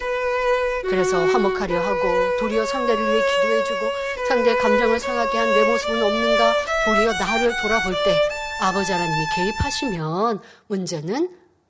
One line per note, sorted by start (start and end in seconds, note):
0.00 0.83 B4
0.83 1.66 F#4
1.68 2.50 B4
2.50 4.16 C#5
4.16 4.99 B4
5.02 5.82 C#5
5.82 6.65 D5
6.66 7.08 E5
7.08 7.26 F#5
7.26 7.47 G5
7.48 7.90 F#5
7.91 8.29 D5
8.29 9.96 A5